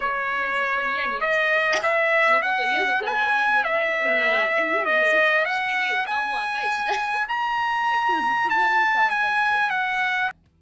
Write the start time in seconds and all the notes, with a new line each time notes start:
0.00 C#5
1.20 D#5
1.82 E5
2.42 F#5
3.05 G#5
3.64 E5
4.85 D#5
5.45 F#5
6.06 G#5
7.28 A#5
8.49 A5
9.10 G#5
9.69 F#5